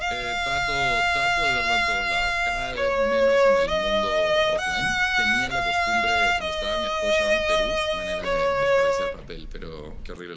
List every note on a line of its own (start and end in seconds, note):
0.00 2.73 F5
2.76 3.67 C#5
3.67 4.58 D#5
4.58 5.49 F#5
5.50 6.40 F5
6.40 8.22 D#5
8.24 9.14 C#5